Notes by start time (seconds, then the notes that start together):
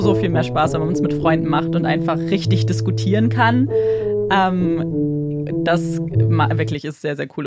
0.00 A2
0.32 B2
0.63 C#3
0.91 D3
1.22 E3
2.44 A2
3.68 A3
3.99 G#3
4.28 F#3
4.60 E3
4.90 D3
5.48 E3
6.13 A2